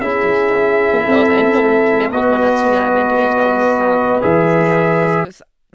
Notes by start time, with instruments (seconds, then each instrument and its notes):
0.00 tuba C#4, trombone E4, horn G#4, trumpet E5
1.04 tuba C4, horn A4
2.11 tuba B3, trombone F#4, horn B4, trumpet D#5
4.21 tuba E3, trombone G#4, trumpet E5